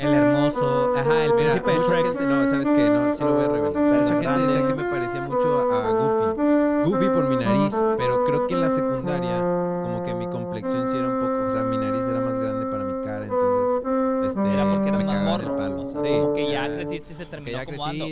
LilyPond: \new Staff \with { instrumentName = "bassoon" } { \time 4/4 \tempo 4 = 113 d'4 b4 ais4 b4 | cis'4 d'4 d4 d'4 | c'4 f'4 b4 a4 | d'4 c'4 g8 a8 b4 |
c'4 f2. | c'1~ | c'4 b4 c'4 g4~ | g4 cis4 d2 | }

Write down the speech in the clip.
El hermoso, ajá, el Mira, príncipe de mucha Shrek. gente, no, ¿sabes qué? No, sí lo voy a revelar. Verga mucha gente decía que me parecía mucho a, a Goofy. Goofy por mi nariz, pero creo que en la secundaria como que mi complexión sí era un poco, o sea, mi nariz era más grande para mi cara, entonces este Era porque eras más morro. palo. O sea, Sí. como que ya Ah. creciste y se terminó ya crecí, acomodando.